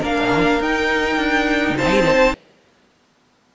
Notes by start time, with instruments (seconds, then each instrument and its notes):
0.00 cello A#3, viola D4, violin A#4 F5
0.60 cello D#4, viola D#4, violin G5
1.16 cello D4
1.77 cello C4, violin C5 A5